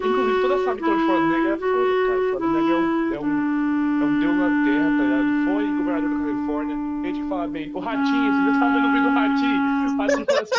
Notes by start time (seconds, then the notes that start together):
0.00 F#4
0.79 E4
1.58 F#4
2.37 E4
3.18 D4
7.89 C#4